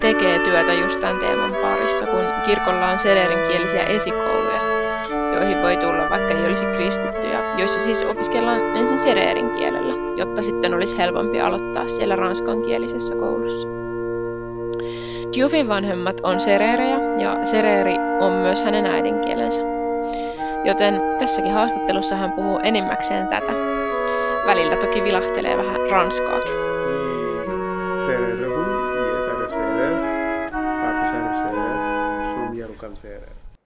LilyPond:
<<
  \new Staff \with { instrumentName = "flute" } { \time 4/4 \tempo 4 = 59 d''4. e''8 fis''4 e''4~ | e''4 fis''4 e''2 | d''1~ | d''1 |
f''1 | g''2 fis''4 e''4~ | e''4 dis''4 cis''2 | dis''4 e''4 fis''4 gis''4 | }
  \new Staff \with { instrumentName = "oboe" } { \time 4/4 a'4 b'8 cis''8 d''2 | cis''4 d''2 cis''4 | a'2 ais'2~ | ais'1~ |
ais'1~ | ais'2. cis''4~ | cis''4 b'2 ais'4 | b'4 ais'8 gis'8 fis'4 b'4 | }
  \new Staff \with { instrumentName = "clarinet" } { \time 4/4 fis'4. g'8 a'4 b'4 | a'2 ais'4 a'8 g'8 | f'1~ | f'1 |
d'1 | dis'2. gis'4 | fis'2 gis'4 fis'4~ | fis'4 e'4 dis'2 | }
  \new Staff \with { instrumentName = "bassoon" } { \time 4/4 d'8 cis'8 b4 a4 e4 | a4 d'4 g4 a4 | d2 ais,2~ | ais,1 |
ais1 | dis2 dis'4 cis'8 b8 | ais4 b4 e4 fis4 | b4 cis'4 dis'4 gis4 | }
>>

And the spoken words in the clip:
tekee työtä just tämän teeman parissa, kun kirkolla on kielisiä esikouluja, joihin voi tulla vaikka ei olisi kristittyjä, joissa siis opiskellaan ensin sereerin kielellä, jotta sitten olisi helpompi aloittaa siellä ranskankielisessä koulussa. Dioufin vanhemmat on sereerejä ja sereeri on myös hänen äidinkielensä. Joten tässäkin haastattelussa hän puhuu enimmäkseen tätä. Välillä toki vilahtelee vähän ranskaakin. I hum i saref sereer, faapi saref sereer, suomi jarukam sereer.